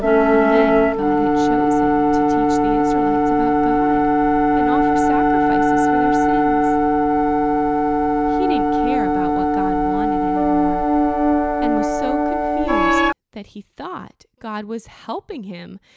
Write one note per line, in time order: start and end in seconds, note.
0.00 0.92 A3
0.00 0.96 C#4
0.00 12.66 A4
0.00 0.94 E5
0.92 10.29 D3
0.92 12.65 D4
0.92 12.68 F#5
10.33 13.12 D4
12.65 13.12 E4
12.65 13.12 C#5
12.65 13.12 G#5